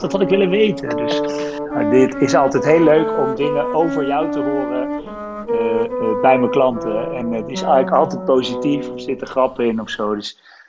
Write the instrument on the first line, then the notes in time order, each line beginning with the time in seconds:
bassoon
0.00 C#3
0.83 D3
1.69 D4
2.11 C#4
2.53 B3
2.94 A3
3.39 B3
3.77 C#4
4.18 D4
5.05 G#3
5.45 A#3
5.87 B3
6.69 E3
7.52 F#3
8.35 B2